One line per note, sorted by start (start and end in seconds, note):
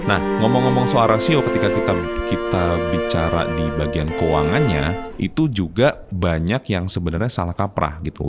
0.00 1.02 G3
0.00 1.04 D4
0.00 1.00 G4
0.00 1.02 A#4
1.00 2.04 A3
1.00 2.05 C4
1.00 4.05 F4
1.00 2.02 C5
2.02 4.08 A#3
2.02 4.07 A#3
2.02 4.05 D5
4.07 5.10 A3
4.07 5.08 C4
4.07 5.09 A4
4.07 5.11 F5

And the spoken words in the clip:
Nah, ngomong-ngomong soal rasio ketika kita kita bicara di bagian keuangannya, itu juga banyak yang sebenarnya salah kaprah gitu.